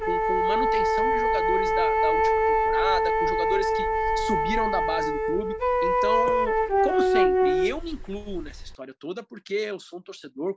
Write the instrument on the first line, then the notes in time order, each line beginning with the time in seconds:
flute
0.00 A4
5.59 B4
6.46 A4
6.69 G4
6.87 F#4